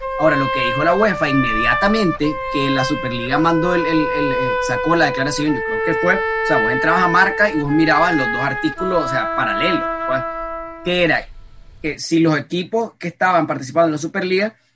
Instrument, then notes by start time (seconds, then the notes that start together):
oboe
0.00 C5
1.08 D5
2.21 C5
3.30 B4
5.45 A4
7.67 G#4
8.76 E4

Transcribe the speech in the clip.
Ahora, lo que dijo la UEFA inmediatamente que la Superliga mandó el, el, eh, sacó la declaración, yo creo que fue, o sea, vos entrabas a marca y vos mirabas los dos artículos, o sea, paralelos, pues, que era que si los equipos que estaban participando en la Superliga